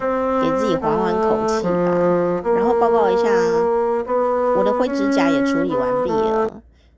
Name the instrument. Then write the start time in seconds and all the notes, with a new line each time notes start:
bassoon
0.00 C4
0.81 A3
1.61 F3
2.43 A#3
4.05 B3
4.85 C#4
5.69 B3
6.07 A3